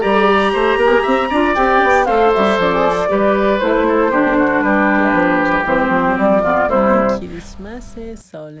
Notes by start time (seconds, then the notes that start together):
0.00 G3 G4 D5 A#5
0.52 A3 C5
0.76 A#3 A#4
1.02 C4 E5
1.29 D4 F4 D5
1.54 C4 G4 G5
1.82 B3
2.05 A3 A4 C5 F5
2.33 G3 E5
2.57 F3 D5
3.08 G3 G4 B4
3.59 A3 E4 C5
3.87 A4
4.11 D3 D4 G4
4.38 F#4
4.61 G3 G4 B4
5.13 F3
5.65 E3 C4 C5
5.88 F3
6.18 G3 D5
6.42 F2 B3 F4
6.68 C3 G3 E4 C5